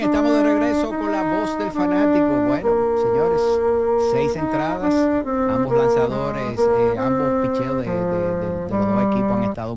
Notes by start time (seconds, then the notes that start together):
0.00 D4
0.89 D#4
1.73 D4
2.62 A#3
4.35 D#4
4.81 D4
5.24 C4
5.68 A#3
6.09 G#3
6.56 A#3
6.95 C4
7.85 F3
8.70 G3